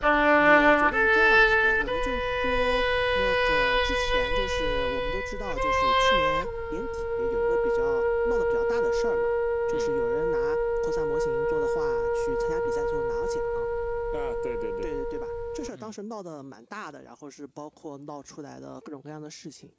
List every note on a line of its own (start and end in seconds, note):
0.02 0.92 D4
0.92 1.84 A4
1.86 5.56 B4
5.56 6.44 C5
6.44 15.67 A#4